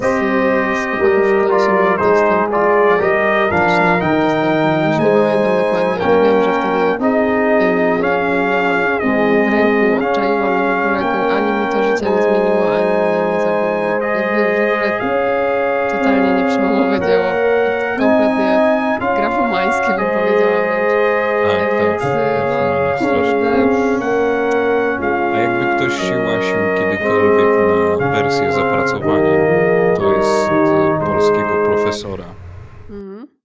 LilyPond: <<
  \new Staff \with { instrumentName = "trumpet" } { \time 4/4 \tempo 4 = 60 dis''4. d''8 c''8 d''8 dis''8 f''8 | g''4 gis''4 g''4 dis''4 | f''4 dis''4 f''4 g''4 | gis''2 dis''4 f''4~ |
f''4 fis''4 gis''4 f''4 | dis''2 f''2 | fis''4 f''4 dis''2 | f''4 dis''4 cis''4 c''4 | }
  \new Staff \with { instrumentName = "horn" } { \time 4/4 c''4 ais'4 gis'4 ais'4~ | ais'4 c''4 ais'4 gis'4~ | gis'2. ais'4 | c''2. cis''4~ |
cis''2 dis''4 cis''4 | c''2 cis''4 gis'4 | ais'4 f'4 ais'4 gis'4~ | gis'4 g'8 gis'8 ais'8 g'8 gis'4 | }
  \new Staff \with { instrumentName = "trombone" } { \time 4/4 g'4. f'8 dis'8 f'8 g'8 d'8 | dis'2 cis'4 dis'4 | cis'4 gis4 cis'2 | dis'2 gis'2~ |
gis'4 ais'4 dis'4 f'8 fis'8 | gis'2. cis'4~ | cis'2. c'4 | cis'8 c'8 ais4 dis'2 | }
  \new Staff \with { instrumentName = "tuba" } { \time 4/4 c'4 g4 gis4 g8 f8 | dis4 gis4 ais4 c'4 | cis'4 c'4 cis'4 ais4 | gis2. cis'4 |
c'4 ais4 c'4 cis'4 | gis2 cis4 cis'8 c'8 | ais4 gis4 fis4 gis4 | cis4 dis8 f8 g8 dis8 gis4 | }
>>